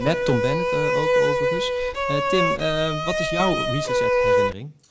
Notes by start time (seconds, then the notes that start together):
0.00 B4
1.94 C#5
2.59 D#5
3.87 B4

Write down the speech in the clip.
Met Tom Bennett uh, ook overigens. Uh, Tim, uh, wat is jouw research herinnering?